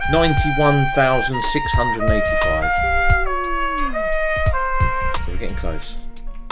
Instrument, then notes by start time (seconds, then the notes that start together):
trumpet
0.00 G5
1.32 A#5
1.99 D#5
2.61 F5
3.25 C#5
3.92 D#5
4.53 C5